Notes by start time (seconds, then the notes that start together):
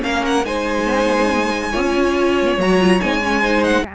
0.00 A#3 C#4 A#4 F5
0.25 F#5
0.45 G#3 D#4 C5 G#5
1.71 C#4 F4 C#5
2.57 F#3 F#4 A#5
2.79 F4
3.00 G#3 D#4 G#5
3.22 C#4
3.41 D#4 C5
3.63 F#5